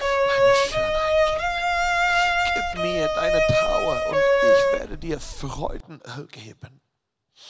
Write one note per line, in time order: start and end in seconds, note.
0.00 0.68 C#5
0.71 1.39 D#5
1.39 2.75 F5
2.76 4.12 D#5
4.12 4.80 C#5